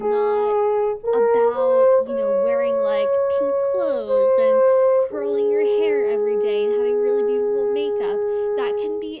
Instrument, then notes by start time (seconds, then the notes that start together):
horn
0.00 G#4
1.03 A#4
1.54 C5
2.06 C#5
4.07 C5
5.11 G#4